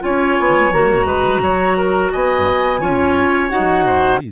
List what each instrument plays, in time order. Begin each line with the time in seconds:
0.00 bassoon C#4, clarinet F4, oboe C#5, flute G#5
0.39 bassoon B3
0.72 bassoon A#3, clarinet F#4, flute A#5
1.04 bassoon G#3, oboe B4
1.41 bassoon F#3, oboe C#5
1.77 oboe A#4
2.12 bassoon B3, oboe D#5, flute G#5
2.80 bassoon C#4, clarinet F4, oboe C#5
3.49 bassoon D#4, clarinet F#4, flute F#5
3.85 oboe C5